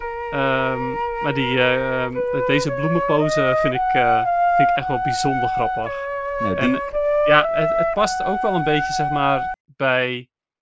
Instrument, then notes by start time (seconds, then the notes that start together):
flute
0.00 A#4
2.13 B4
2.67 C#5
3.19 D#5
3.72 F#5
4.25 F5
4.78 F#5
5.84 C#5
6.92 D5
7.42 E5
7.95 F#5